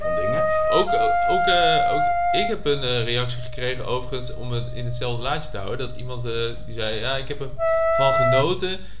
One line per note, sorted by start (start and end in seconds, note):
0.00 0.85 D#5
0.86 2.52 F5
2.52 7.57 D#5
7.57 8.42 E5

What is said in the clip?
van dingen. Ook, ook, eh, ook ik heb een eh, reactie gekregen overigens om het in hetzelfde laadje te houden. Dat iemand eh, die zei, ja, ik heb ervan genoten.